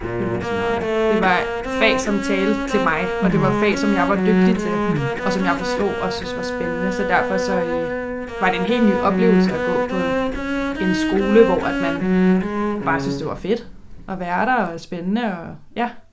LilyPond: \new Staff \with { instrumentName = "cello" } { \time 4/4 \tempo 4 = 145 ais,4 ais4 a4 ais4 | c'4 cis'4. c'8 ais4 | gis4 cis'4 fis4 gis4 | ais8 b8 cis'8 b8 ais4 b4~ |
b1 | ais4 b4 fis4 b4 | c'4 cis'4 dis'4 c'4 | cis'4 fis4 gis4 cis4 | }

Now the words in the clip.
pædagogseminaret, ja. Det var fag, som talte til mig, og mm. det var fag, som jeg var dygtig til, mm. og som jeg forstod og synes var spændende. Så derfor så, øh, var det en helt ny oplevelse at gå på en skole, hvor at man bare synes, det var fedt at være der, og spændende, og ja,